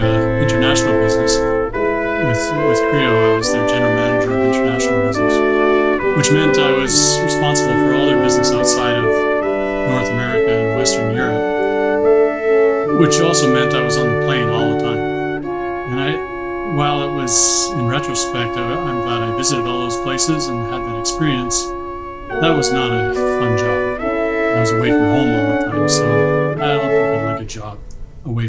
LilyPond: <<
  \new Staff \with { instrumentName = "trumpet" } { \time 4/4 \tempo 4 = 70 a'2 b'4 c''4 | d''4 e''4 d''4 b'4 | a'2 d''4 e''4~ | e''4 fis''4 e''4 d''4~ |
d''4 fis''4 gis''2~ | gis''1~ | gis''2 fis''4 d''4 | e''4 fis''4 d''4 e''4 | }
  \new Staff \with { instrumentName = "viola" } { \time 4/4 e'2 b'4. a'8 | g'2 fis'4 g'4 | fis'2. b'4 | a'1~ |
a'2 cis''2~ | cis''1~ | cis''2. b'4 | a'2 gis'4 a'4 | }
  \new Staff \with { instrumentName = "horn" } { \time 4/4 c'2 e'2 | d'4 c'8 b8 a4 b8 c'8 | d'1 | cis'4 d'4. cis'8 fis'4~ |
fis'2 f'8 fis'8 f'4~ | f'1~ | f'2 fis'2 | e'4 d'8 cis'8 b4 cis'4 | }
  \new Staff \with { instrumentName = "tuba" } { \time 4/4 a,4 a4 gis4 a4 | b4 c'4 d'4 g4 | d4 d'8 c'8 b8 a8 g4 | a8 g8 fis8 g8 a4 d4~ |
d4 d'4 cis'2~ | cis'1~ | cis'2 ais4 b4 | cis'4 d'4 d4 a4 | }
>>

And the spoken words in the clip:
uh, international business with with Creo. I was their general manager of international business, which meant I was responsible for all their business outside of North America and Western Europe, which also meant I was on the plane all the time. And I, while it was in retrospect, uh, I'm glad I visited all those places and had that experience. That was not a fun job. And I was away from home all the time. So I don't think I'd like a job away